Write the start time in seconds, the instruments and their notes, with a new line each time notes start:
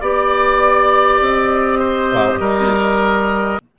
0.00 bassoon B3, clarinet G4, oboe D5, flute D5
1.20 bassoon C4, flute D#5
1.79 oboe C5
2.39 bassoon G3, oboe A#4